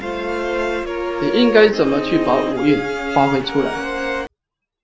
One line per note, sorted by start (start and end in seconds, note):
0.00 0.82 A3
0.00 1.72 F4
0.00 0.86 C5
0.00 0.85 F5
0.82 1.68 A#3
0.82 1.72 A#4
0.82 1.71 C#5
1.71 2.55 C4
1.71 2.55 D#4
1.71 3.44 G#4
1.71 2.56 D#5
2.55 3.41 C#4
2.55 4.27 C#4
2.55 3.42 F5
3.42 4.27 A#3
3.42 3.82 A#4
3.42 4.27 F#5
3.82 4.25 C5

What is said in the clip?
你应该怎么去把五蕴发挥出来，